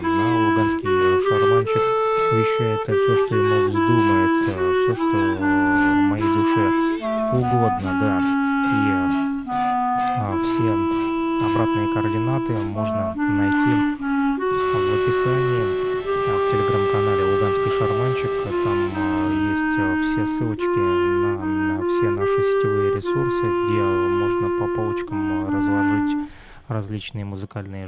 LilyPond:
\new Staff \with { instrumentName = "clarinet" } { \time 4/4 \tempo 4 = 73 e'4 fis'8 g'8 a'4. g'8 | fis'8 e'4 fis'8 e'8 d'4 e'8~ | e'8 a8 b8 cis'2 b8~ | b8 e'2. a8 |
d'4 cis'8 fis'2 g'8~ | g'2~ g'8 f'8 dis'4~ | dis'4 f'4 dis'8 f'8 g'4 | f'2~ f'8 dis'8 d'4 | }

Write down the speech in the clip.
на Луганский шарманчик вещает все, что ему вздумается, все, что моей душе угодно, да. И а, все обратные координаты можно найти в описании в телеграм-канале Луганский Шарманчик. Там а, есть а, все ссылочки на, на все наши сетевые ресурсы, где можно по полочкам разложить различные музыкальные